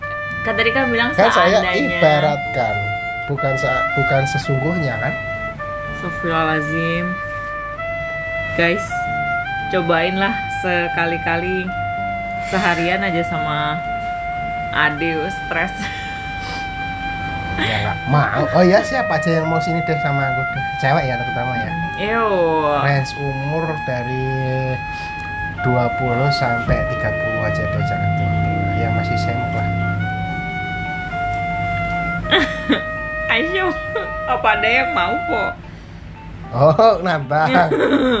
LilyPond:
\new Staff \with { instrumentName = "trumpet" } { \time 4/4 \tempo 4 = 54 d''4. e''8 f''4 e''8 f''16 g''16 | e''4 d''2 e''4 | f''8 g''2 f''4.~ | f''4. g''2~ g''8~ |
g''8 dis''4 f''4 g''4 gis''8~ | gis''2. f''4 | dis''4 f''2 fis''4 | f''4 dis''2 f''4 | }